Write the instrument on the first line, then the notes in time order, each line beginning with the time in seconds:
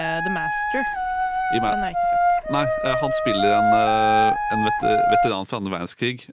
flute
0.00 G#5
0.94 F#5
1.92 F5
2.43 D#5
3.37 F5
3.85 G5
4.32 G#5
4.81 F5